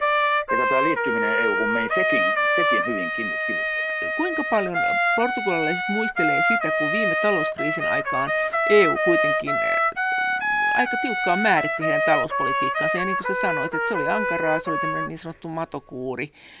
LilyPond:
\new Staff \with { instrumentName = "trumpet" } { \time 4/4 \tempo 4 = 127 d''4 c''4 ais'2 | dis''4 d''4 dis''2~ | dis''2 f''4 fis''4~ | fis''4 f''4 dis''2 |
e''8 dis''8 cis''8 dis''8 e''4 dis''4 | e''4 fis''4 gis''4 fis''4~ | fis''8 e''8 dis''4 cis''4 dis''8 cis''8 | b'4 ais'8 b'4. cis''4 | }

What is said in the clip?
Ja tämä liittyminen EU-hun meni sekin, sekin hyvin kivut, kivuttomasti. Kuinka paljon portugalilaiset muistelee sitä, kun viime talouskriisin aikaan EU kuitenkin eh, aika tiukkaan määritti heidän talouspolitiikkaansa. Ja niin kuin sä sanoit, että se oli ankaraa, se oli tämmöinen niin sanottu matokuuri.